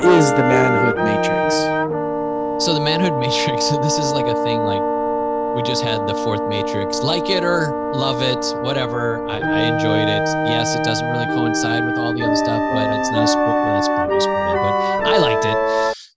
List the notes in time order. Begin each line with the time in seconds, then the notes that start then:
0.00 G#3 D4 A#4 F5
0.49 G3
0.95 F3 D#4 G5
1.42 D#3
1.85 A#3 D4 F5
9.39 D#3 D#4 G5
11.24 D#4 G4
12.17 D4 D#5 A5
12.69 C4
13.12 D4 F#4 D5
14.06 G3 G4 A#5
14.52 F#4 B5
15.01 A3 E4 A5
15.48 C#5